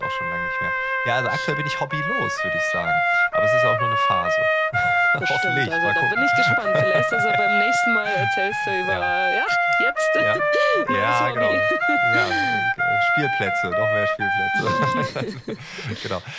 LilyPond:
\new Staff \with { instrumentName = "trumpet" } { \time 4/4 \tempo 4 = 127 c''1 | cis''4 dis''4 f''4 dis''4 | cis''4 dis''4 f''4 fis''4 | gis''4 f''4 dis''4 f''4~ |
f''4 g''4 gis''4 g''4 | f''4 dis''4 d''4 c''4 | dis''4 f''4 g''4 f''4 | g''8 f''8 dis''4 g''4 c''4 | }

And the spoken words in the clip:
auch schon lange nicht mehr. Ja, also aktuell bin ich hobbylos, würde ich sagen. Aber es ist auch nur eine Phase. Hoffentlich. Also mal da bin ich gespannt. Vielleicht also beim nächsten Mal erzählst du über, ja, ja jetzt. Ja, ja genau. Ja, Spielplätze, noch mehr Spielplätze. genau.